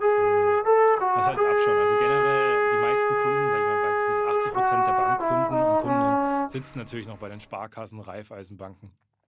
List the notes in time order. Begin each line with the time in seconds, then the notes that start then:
0.00 G#4
0.64 A4
0.99 F#4
1.36 G#4
4.54 F#4
5.19 E4
5.51 D#4
5.84 C#4